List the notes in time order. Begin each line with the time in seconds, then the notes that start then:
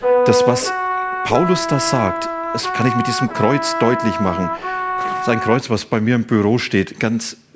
0.01 B3
0.64 F#4
1.33 E4
2.63 F#4
3.29 E4
4.62 F#4